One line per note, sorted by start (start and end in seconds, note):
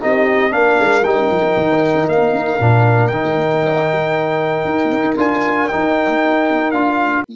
0.00 0.53 C4
0.00 0.50 D#4
0.00 0.53 G4
0.00 0.52 D#5
0.50 0.79 A#3
0.50 1.02 D4
0.50 7.24 A#4
0.50 1.04 F5
0.79 1.04 G#3
1.04 1.30 G3
1.04 2.60 D#4
1.04 2.07 G5
1.30 1.56 F3
1.56 2.07 D#3
2.07 2.59 A#3
2.07 3.08 F5
2.59 3.11 A#2
2.59 3.12 D4
3.08 4.64 D#3
3.08 5.16 D#4
3.08 5.14 G5
4.64 5.16 D#4
5.16 5.69 D4
5.16 5.68 F4
5.16 5.68 G#5
5.68 6.74 D#4
5.68 6.71 G5
5.74 6.72 D#4
6.71 7.23 D4
6.71 7.24 F4
6.71 7.23 F5